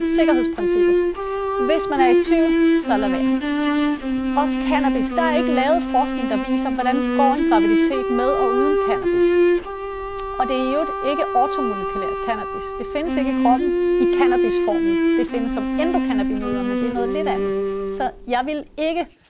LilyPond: \new Staff \with { instrumentName = "viola" } { \time 4/4 \tempo 4 = 106 e'4 f'4 g'4. f'8 | e'4 c'4 d'4 c'4~ | c'4 b4 c'2 | b4 e'4 g'2 |
f'4 g'2.~ | g'2. c'4 | f'2 e'4 c'4~ | c'4 b4 g2 | }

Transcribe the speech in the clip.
Sikkerhedsprincippet. Hvis man er i tvivl, så lad være. Og cannabis, der er ikke lavet forskning, der viser, hvordan går en graviditet med og uden cannabis. Og det er jo ikke ortomolekylært cannabis. Det findes ikke i kroppen i cannabisformen. Det findes som endokannabinoider, men det er noget lidt andet. Så jeg vil ikke